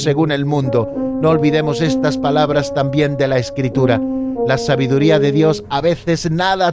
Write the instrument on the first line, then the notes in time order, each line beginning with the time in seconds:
tuba
0.00 C#3
0.63 C#4
0.95 C4
1.29 A#3
1.85 C4
2.48 C#4
3.74 C4
4.35 A#3
4.97 G#3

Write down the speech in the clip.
según el mundo. No olvidemos estas palabras también de la Escritura. La sabiduría de Dios a veces nada